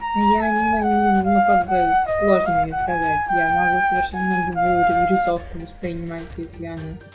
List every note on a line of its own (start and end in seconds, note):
0.00 0.41 A#5
0.41 0.82 G#5
0.82 1.23 F#5
1.23 1.64 F5
1.66 2.06 F#5
2.06 2.45 D#5
2.45 2.66 F5
2.70 2.87 F#5
2.87 3.27 G#5
3.27 4.09 G5
4.12 4.53 G#5
4.54 5.36 F5